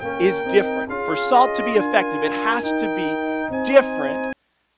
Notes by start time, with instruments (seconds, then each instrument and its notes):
0.00 tuba A#3, trombone C#4, horn A#4, trumpet G5
0.44 tuba C4, trombone D#4
0.87 tuba C#4, trombone F4, horn G#4, trumpet F5
1.33 trumpet D#5
1.74 tuba D4, horn A#4, trumpet G#5
2.62 tuba D#4, trombone D#4, trumpet G5
3.49 tuba C4, horn C5, trumpet G#5